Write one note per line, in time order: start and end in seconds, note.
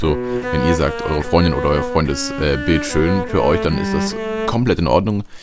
0.01 0.42 B2
0.42 0.79 B3
0.79 1.20 A#3
1.23 2.05 B3
2.07 2.48 C#4
2.50 2.89 D4
2.89 3.27 B3
3.27 3.68 A3
3.70 4.10 G3
4.10 4.51 A3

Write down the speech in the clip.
So, wenn ihr sagt, eure Freundin oder euer Freund ist äh, Bild schön für euch, dann ist das komplett in Ordnung.